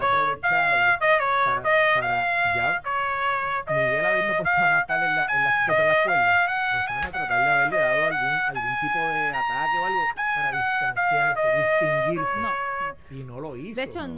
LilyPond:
\new Staff \with { instrumentName = "trumpet" } { \time 4/4 \tempo 4 = 148 cis''4 f''4. dis''8 cis''4 | dis''4 f''2 cis''4~ | cis''4 dis''2 f''4 | fis''4 gis''4 dis''4 f''4 |
fis''4 gis''8 fis''8 f''4 dis''4 | fis''4 gis''2 ais''4~ | ais''4 gis''4 fis''4 f''4 | dis''2 cis''2 | }